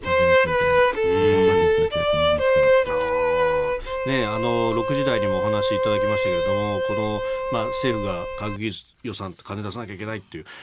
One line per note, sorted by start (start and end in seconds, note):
0.04 0.45 C5
0.45 0.93 B4
0.95 1.90 A4
1.90 2.38 D5
2.38 2.84 C5
2.84 3.80 B4
3.85 8.56 C5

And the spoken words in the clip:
パンデミックみたいな。頑張っていただきたいと思いますけど。あね、あの、6時台にもお話しいただきましたけれども、この、まあ、政府が科学技術予算金出さなきゃいけないっていう、